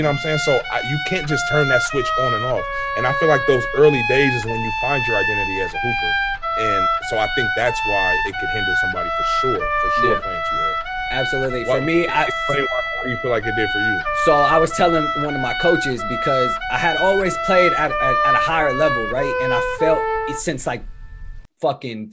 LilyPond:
\new Staff \with { instrumentName = "oboe" } { \time 4/4 \tempo 4 = 94 f''4 fis''4 f''4 dis''4 | cis''2 gis''4 a''4~ | a''4 g''4 e''4 fis''4 | a''4 fis''4 e''4 d''4 |
e''4 fis''4 e''2~ | e''4 fis''4 d''4 e''4 | fis''4 e''4 fis''4 e''4 | d''4 cis''4 b'4 a'4 | }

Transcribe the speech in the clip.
what I'm saying? So I, you can't just turn that switch on and off. And I feel like those early days is when you find your identity as a hooper. And so I think that's why it could hinder somebody for sure, for sure, yeah. playing too early. Absolutely. Why, for me, I why, why do you feel like it did for you? So I was telling one of my coaches because I had always played at, at, at a higher level, right? And I felt it since like fucking